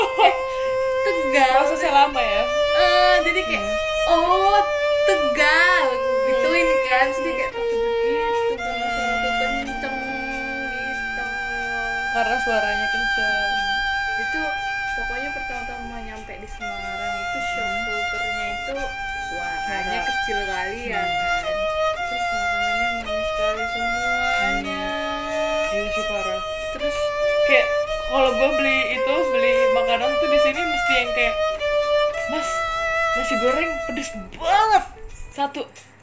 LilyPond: \new Staff \with { instrumentName = "violin" } { \time 4/4 \tempo 4 = 56 c''2 d''4 dis''4 | d''4 c''2 ais'4 | f''4 g''2.~ | g''2.~ g''8 f''8~ |
f''4. g''2 f''8 | dis''8 f''4 dis''8 f''4 dis''4~ | dis''4 d''4 dis''4 c''4 | d''8 f''8 dis''8 d''8 e''2 | }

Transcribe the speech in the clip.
kayak tegal. Prosesnya lama ya? Eh, jadi kayak oh tegal. Aku gituin kan. Terus dia kayak terkejut gitu karena suaraku kenceng gitu karena suaranya kenceng. Itu pokoknya pertama-tama nyampe di Semarang itu shock kulturnya itu suaranya Suara. kecil kali ya kan. Terus makanannya manis sekali semuanya. Iya sih parah. Terus kayak kalau gue beli itu beli makanan tuh di sini mesti yang kayak mas nasi goreng pedes banget. Satu